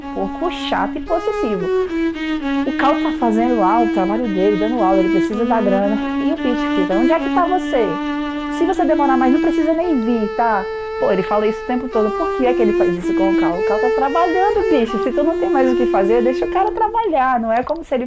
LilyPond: \new Staff \with { instrumentName = "viola" } { \time 4/4 \tempo 4 = 113 cis'2 gis'4 fis'8 e'8 | dis'8 cis'8 dis'4 e'2 | dis'4 e'4 b4 cis'4 | d'4 e'8 cis'8 d'2~ |
d'8 e'2 a'4.~ | a'2~ a'8 g'4 f'8~ | f'8 e'4 a'4 ais'4 a'8 | g'8 f'2.~ f'8 | }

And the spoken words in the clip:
pouco chato e possessivo. O Cal tá fazendo lá o trabalho dele, dando aula, ele precisa da grana. E o Pete fica, onde é que tá você? Se você demorar mais, não precisa nem vir, tá? Pô, ele fala isso o tempo todo. Por que é que ele faz isso com o Cal? O Cal tá trabalhando, bicho. Se tu não tem mais o que fazer, deixa o cara trabalhar. Não é como se ele